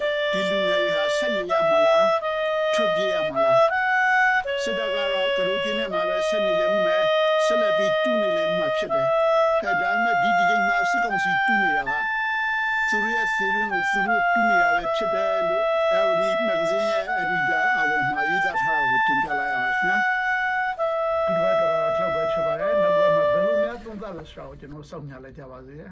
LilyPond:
\new Staff \with { instrumentName = "clarinet" } { \time 4/4 \tempo 4 = 81 d''2 e''4 dis''4~ | dis''8 e''8 fis''4 cis''2 | dis''1 | e''4 f''2 g''4 |
a''2~ a''8 g''8 f''4 | e''2. fis''4~ | fis''8 g''8 a''4 fis''2 | e''2~ e''8 d''4. | }